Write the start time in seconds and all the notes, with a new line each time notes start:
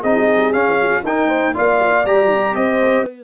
0.00 C4 D#4 G#4 D#5
0.52 C#4 F5
1.03 D#4 A#4 G5
1.27 C5
1.53 A#3 F4 D5 F5
2.05 G3 G4 A#5
2.55 C4 C5 D#5